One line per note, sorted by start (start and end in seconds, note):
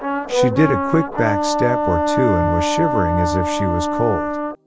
0.00 0.29 C#4
0.29 0.54 B3
0.54 1.11 C#4
1.15 4.55 D4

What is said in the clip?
She did a quick back step or two and was shivering as if she was cold.